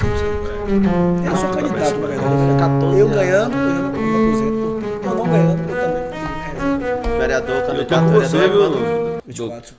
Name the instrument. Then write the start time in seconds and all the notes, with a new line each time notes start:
double bass
0.01 G#3
0.66 G3
0.84 F3
1.31 F#3
1.75 G#3
2.20 C#3
3.50 C#4
3.96 A3
4.81 G#3
5.03 F#3
5.25 E3
5.69 B3
6.11 D#4
6.58 C#4
6.80 B3
7.02 A#3
7.45 B3
7.90 E3
8.32 F#3
8.77 A#3